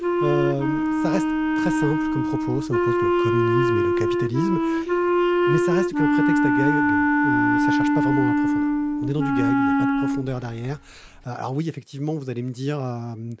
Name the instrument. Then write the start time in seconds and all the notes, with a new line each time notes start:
clarinet
0.00 F4
0.57 D#4
2.69 F4
4.30 E4
4.85 F4
5.91 D4
9.16 C#4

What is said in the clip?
Ça reste très simple comme propos, ça oppose le communisme et le capitalisme. Mais ça reste qu'un prétexte à gag. Ça cherche pas vraiment la profondeur. On est dans du gag, il n'y a pas de profondeur derrière. Euh, alors oui, effectivement, vous allez me dire, euh,